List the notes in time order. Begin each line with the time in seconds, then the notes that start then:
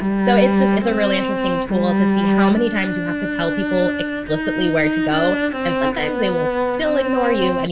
0.00 G3
0.81 C4
1.69 G3
2.54 D4
4.26 D#4
5.11 D4
5.52 C4
5.96 B3
6.82 C4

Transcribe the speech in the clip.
So it's just it's a really interesting tool to see how many times you have to tell people explicitly where to go and sometimes they will still ignore you and